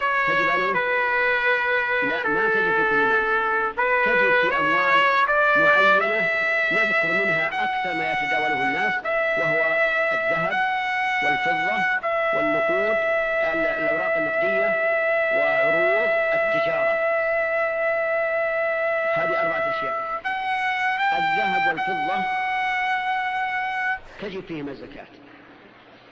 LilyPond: \new Staff \with { instrumentName = "trumpet" } { \time 4/4 \tempo 4 = 80 cis''4 b'2 a'4~ | a'4 b'4 cis''4 d''4 | e''2 fis''2 | e''2 fis''2 |
e''1~ | e''1~ | e''2. fis''4 | g''4 fis''2. | }